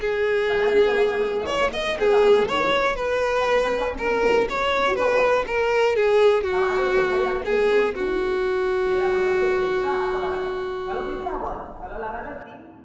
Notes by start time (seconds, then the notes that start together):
0.00 G#4
1.45 C#5
1.73 D#5
1.99 G#4
2.48 C#5
2.95 B4
3.98 A#4
4.49 C#5
4.95 B4
5.47 A#4
5.95 G#4
6.43 F#4
7.44 G#4
7.95 F#4